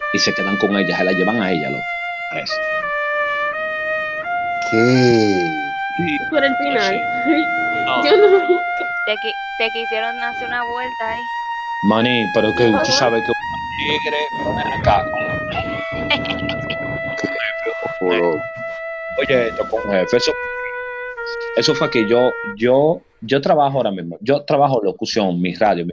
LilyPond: \new Staff \with { instrumentName = "trumpet" } { \time 4/4 \tempo 4 = 85 d''4 dis''4 f''4. dis''8 | d''4 dis''4 f''4 g''4~ | g''4 f''2.~ | f''4 g''2 ais''4~ |
ais''4 gis''2 ais''4~ | ais''4 dis''4 e''2~ | e''1 | b'2 ais'2 | }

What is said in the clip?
Y se quedan con ella, se la llevan a ella, lo parece. ¿Qué? Tú eres el final. Yo no. Te, te, quisieron hacer una vuelta ahí. Maní, pero que tú sabes que un tigre acá. Oye, esto con jefe, eso, eso fue que yo, yo, yo trabajo ahora mismo, yo trabajo locución, mi radio, mi